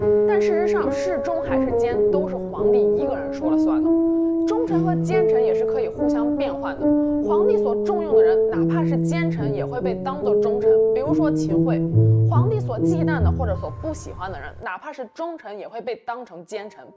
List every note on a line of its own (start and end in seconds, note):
0.00 0.83 G#3
0.84 1.47 C#4
1.48 1.69 C4
1.69 1.91 A#3
1.92 2.11 G#3
2.11 2.53 F#3
2.58 2.98 G#3
2.98 3.41 C#4
3.41 3.83 D#4
3.83 4.68 E4
4.68 5.10 E3
5.10 5.95 A3
5.97 6.35 D4
6.35 6.78 C#4
6.81 7.22 D4
7.22 8.07 G#3
8.09 8.52 A3
8.52 9.37 E3
9.38 9.81 C#3
9.81 10.21 F#3
10.21 10.61 G#3
10.61 11.04 A3
11.06 11.48 D#3
11.49 11.91 E3
11.92 12.33 A2
12.33 12.76 B2
12.78 13.18 E3
13.18 13.61 E2